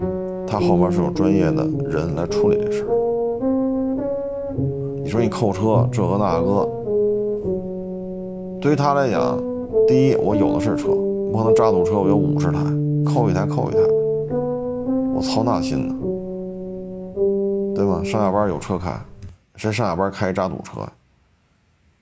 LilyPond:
\new Staff \with { instrumentName = "tuba" } { \time 4/4 \tempo 4 = 105 fis4 f4 dis4 cis4 | gis4 ais4 c'4 cis'4 | cis4 fis4 b,4 b8 ais8 | gis4 fis2. |
b4 a4 d'4 g4 | a4 d2. | a4 b4 c'2 | fis2 g2 | }